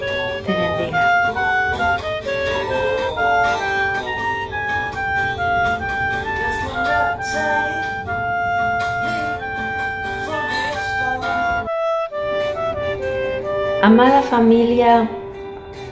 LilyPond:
\new Staff \with { instrumentName = "clarinet" } { \time 4/4 \tempo 4 = 134 cis''4 dis''4 f''4 fis''4 | f''8 dis''8 cis''4 c''4 f''4 | g''4 ais''4 gis''4 g''4 | f''4 g''4 a''4 f''4 |
g''2 f''2~ | f''4 g''2 a''4 | g''4 f''4 e''4 d''4 | e''8 d''8 c''4 d''4 b'4 | }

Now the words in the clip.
te bendiga. Amada familia,